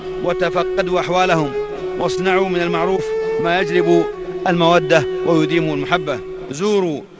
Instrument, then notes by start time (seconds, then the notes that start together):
viola
0.00 F#4
1.18 G#4
1.76 F#4
2.63 G#4
2.92 A4
3.55 G#4
4.12 F#4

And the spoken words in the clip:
وتفقدوا أحوالهم واصنعوا من المعروف ما يجلب المودة ويديم المحبة. زوروا